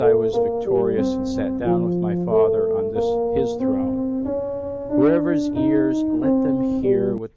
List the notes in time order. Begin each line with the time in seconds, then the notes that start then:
0.00 A3
0.33 A#3
0.66 G3
0.97 C4
1.65 F3
2.29 A3
2.95 A#3
3.59 C4
4.25 C#4
4.89 D4
5.55 D#4
6.21 C4
6.82 G3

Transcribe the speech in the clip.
I was victorious and sat down with my Father on this his throne. Whoever's ears, let them hear what